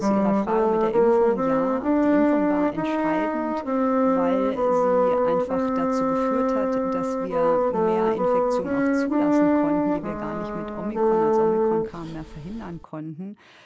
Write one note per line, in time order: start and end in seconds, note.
0.00 0.45 G3
0.45 0.91 A3
0.91 1.35 A#3
1.35 1.81 C4
1.82 2.73 D4
2.75 3.64 D#4
3.64 4.54 C4
4.54 5.45 B3
5.47 7.29 C4
7.29 7.71 B3
7.71 8.16 A3
8.16 8.61 B3
8.64 9.09 C#4
9.09 10.00 D4
10.02 10.93 G#3
10.93 11.84 A3